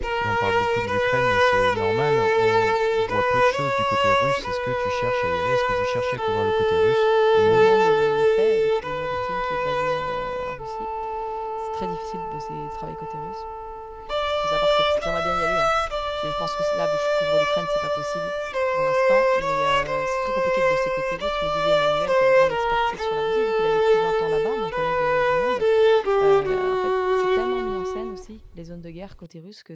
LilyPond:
\new Staff \with { instrumentName = "violin" } { \time 4/4 \tempo 4 = 68 ais'4 b'4 a'4. b'8 | cis''4 b'2 a'4~ | a'2 b'2 | a'1 |
d''4 e''4 d''2~ | d''4 c''4 cis''8 c''4. | d''4 c''8 ais'8 a'2 | b'4 a'8 g'8 fis'2 | }